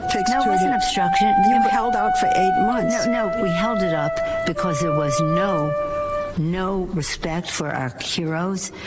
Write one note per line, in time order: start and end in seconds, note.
0.00 0.91 F#5
0.92 1.81 G5
1.81 2.71 F#5
2.72 4.54 E5
4.54 6.36 D5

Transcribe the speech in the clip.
Takes no, it wasn't obstruction. You held out for eight months. No, no, we held it up because there was no no respect for our heroes,